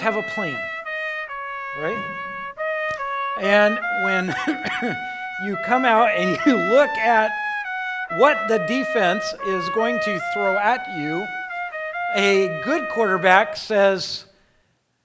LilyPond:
\new Staff \with { instrumentName = "trumpet" } { \time 4/4 \tempo 4 = 141 e''2 dis''4 cis''4~ | cis''2 dis''4 cis''4 | dis''4 f''4 fis''2~ | fis''4 e''4 dis''4 e''4 |
a''4 gis''4 fis''4 e''4 | dis''2 cis''4 dis''4 | f''4 fis''2 f''8 dis''8 | f''4 dis''2. | }